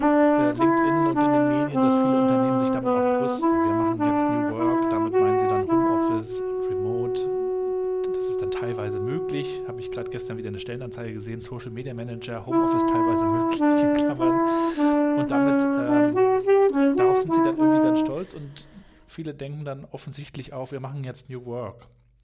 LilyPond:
\new Staff \with { instrumentName = "saxophone" } { \time 4/4 \tempo 4 = 106 d'4 e'4 d'4 c'4~ | c'4 b4 e'4 d'4 | e'4 fis'4 e'4 fis'4~ | fis'1~ |
fis'1~ | fis'2 e'2 | d'4 e'4 d'4 cis'4 | d'8 fis'8 g'8 cis'8 fis'8 e'8 dis'4 | }